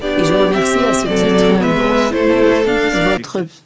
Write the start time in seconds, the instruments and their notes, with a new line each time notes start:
0.00 cello B3, viola D4, violin G4 D5
0.53 viola C4, cello C4, violin E5
1.05 cello F#3, violin A4 D5
1.59 cello G#3, viola B3, violin B4 E5
2.10 cello A3, viola E4, violin A4 C5
2.65 viola D4, cello D4, violin F5
2.91 viola A#4, violin D5